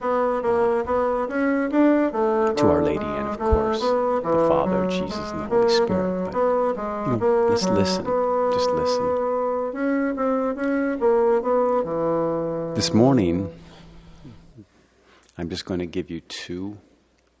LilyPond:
\new Staff \with { instrumentName = "bassoon" } { \time 4/4 \tempo 4 = 142 b4 ais4 b4 cis'4 | d'4 a4 d4 gis4 | a4 b4 e4 fis4 | gis4 ais4 fis4 b4 |
gis4 ais4 fis4 b4~ | b2. cis'4 | c'4 cis'4 ais4 b4 | e1 | }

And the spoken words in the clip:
uh, to Our Lady and of course the Father, Jesus, and the Holy Spirit. But, you know, let's listen. Just listen. This morning, I'm just going to give you two